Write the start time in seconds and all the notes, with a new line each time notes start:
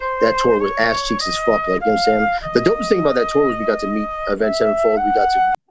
0.00 C5
0.60 C#5
1.19 D#5
1.80 F5
2.41 D#5
4.39 E5
4.96 F#5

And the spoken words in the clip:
that tour was ass cheeks as fuck. Like, you know what I'm saying? The dopest thing about that tour was we got to meet Avenged Sevenfold. We got to